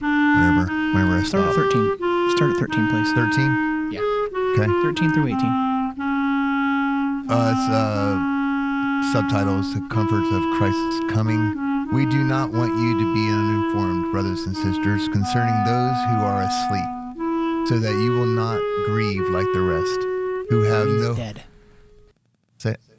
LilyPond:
\new Staff \with { instrumentName = "clarinet" } { \time 4/4 \tempo 4 = 91 d'4 dis'4 g'4 f'4 | dis'2 gis'8 fis'8 f'8 dis'8 | c'4 cis'2 c'4 | cis'2. e'4~ |
e'4 dis'8 cis'8 dis'4 e'4~ | e'2 dis'4 b4~ | b2 e'4 fis'4 | gis'4 fis'2 gis'4 | }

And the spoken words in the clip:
whatever, whenever I Start stop. at 13. Start at 13, please. 13? Yeah. Okay. 13 through 18. Uh, it's uh, subtitles, The Comforts of Christ's Coming. We do not want you to be uninformed, brothers and sisters, concerning those who are asleep, so that you will not grieve like the rest, who have means no. dead. Say,